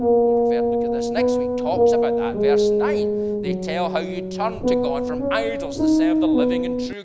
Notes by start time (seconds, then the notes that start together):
0.00 A#3
1.15 B3
1.75 A#3
2.33 G#3
3.43 F#3
4.63 B3
5.19 C#4
5.78 D#4
6.33 B3